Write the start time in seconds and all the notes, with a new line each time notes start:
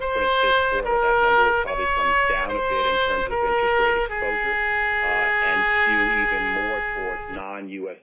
0.00 C5
0.84 A#4
1.66 C#5
2.48 C5
3.30 A#4
4.08 G#4